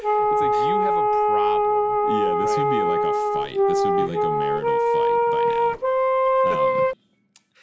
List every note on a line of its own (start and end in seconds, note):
0.00 3.46 G#4
3.50 4.08 G4
4.10 4.60 G#4
4.60 5.75 A#4
5.81 6.93 C5